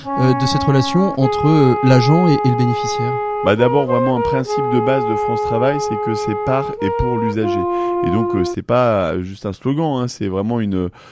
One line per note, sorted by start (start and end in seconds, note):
0.00 1.18 C#4
1.18 3.54 G#4
3.56 3.85 A#4
3.85 4.12 C5
4.12 4.41 A#4
4.44 6.76 G#4
6.76 7.35 A#4
7.37 8.55 F4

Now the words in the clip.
de cette relation entre l'agent et le bénéficiaire? Bah d'abord vraiment un principe de base de France Travail, c'est que c'est par et pour l'usager. Et donc euh, c'est pas juste un slogan, hein, c'est vraiment une